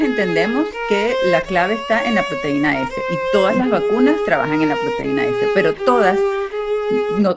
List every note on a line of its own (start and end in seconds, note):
0.00 0.71 G#4
0.72 1.07 A#4
1.07 1.43 C5
1.44 2.71 C#5
2.72 2.90 A#4
2.90 3.62 C5
3.63 4.32 G#4
4.32 5.03 A#4
5.03 5.75 G#4
5.78 6.50 G4
6.50 7.23 G#4